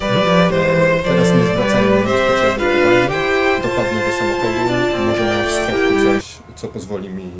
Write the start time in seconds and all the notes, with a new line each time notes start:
0.00 G3 G4 B4 D5
0.24 F3
0.49 E3 C5
1.04 F3 A4 D5
1.55 G3 G4 B4
2.05 C4 C5 E5
2.57 D4 F4 B4 F5
3.06 G4 C5 G5
3.12 E4
3.61 F4 A5
4.43 E4
4.67 D4 D5
4.91 C4
5.16 A#3 G5
5.43 A3
5.70 A#3 E4 G4
5.93 G3